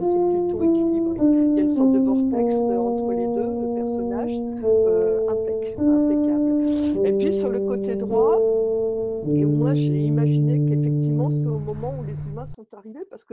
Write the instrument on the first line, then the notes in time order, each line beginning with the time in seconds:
tuba
0.00 F4
0.59 E4
1.17 D4
1.75 C4
2.31 A#3
4.61 A3
5.77 D4
6.93 G3
8.10 A3
9.23 D3